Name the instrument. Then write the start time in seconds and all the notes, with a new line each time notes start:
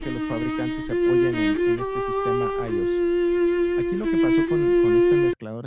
viola
0.02 D#4
0.90 F4
1.33 D#4
1.56 F4
1.77 G4
2.69 F4
4.04 E4
4.48 F4